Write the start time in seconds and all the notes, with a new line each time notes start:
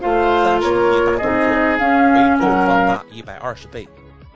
0.00 A3 F4 C5 F5
0.60 A#3 A#4 C#5
1.16 C4 D#4 G#4 D#5
1.78 C#4 F5
2.38 F#3 A#4 F#5
2.66 F5